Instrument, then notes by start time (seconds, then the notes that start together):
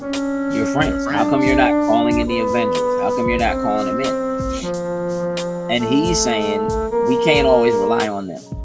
bassoon
0.00 C#4
1.13 D4
2.27 B3
3.46 C4
4.62 F3
5.78 A3
6.90 A#3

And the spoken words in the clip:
your friends? Your how come you're not calling in the Avengers? How come you're not calling them in? And he's saying we can't always rely on them.